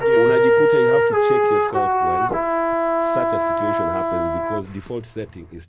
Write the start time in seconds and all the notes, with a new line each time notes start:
0.00 A#4
1.12 G#4
1.73 F#4
2.32 E4